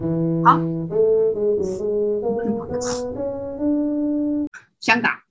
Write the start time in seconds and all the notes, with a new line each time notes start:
0.00 E3
0.90 A3
1.34 G#3
1.58 F#3
1.78 G#3
2.22 A#3
2.69 B3
3.15 C#4
3.58 D4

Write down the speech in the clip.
好，为什么跑了？香港。